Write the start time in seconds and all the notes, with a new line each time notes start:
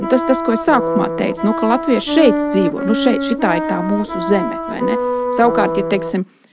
0.00 E4
0.67 E3
1.36 E4
2.05 D4
2.75 C#4
3.37 D#4
4.08 E4
4.77 B3
5.43 E3